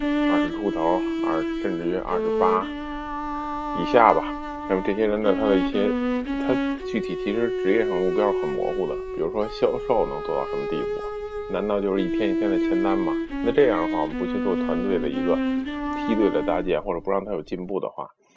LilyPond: \new Staff \with { instrumentName = "viola" } { \time 4/4 \tempo 4 = 115 d'4 e'2. | a4 d'2.~ | d'2 cis'4 b4 | cis'4 fis'2.~ |
fis'2 gis'2~ | gis'2. e'4~ | e'4. cis'8 dis'4 b4~ | b4 c'4 d'2 | }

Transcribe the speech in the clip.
二十出头，二甚至于二十八以下吧。那么这些人呢，他的一些他具体其实职业上的目标是很模糊的，比如说销售能做到什么地步？难道就是一天一天的签单吗？那这样的话，我们不去做团队的一个梯队的搭建，或者不让他有进步的话，